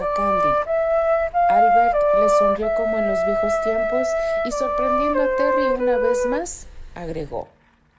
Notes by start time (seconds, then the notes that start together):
0.00 D5
0.65 E5
1.33 F5
1.93 D5
2.61 E5
4.50 D5
5.14 C5
5.78 B4